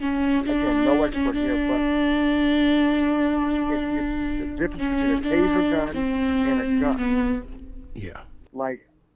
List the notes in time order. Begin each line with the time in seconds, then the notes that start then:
0.00 C#4
0.45 D4
1.13 C#4
1.33 D4
4.78 C#4
5.22 D4
5.94 C4
6.97 B3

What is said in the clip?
again, no expert here, but if you the difference between a taser gun and a gun, Yeah. like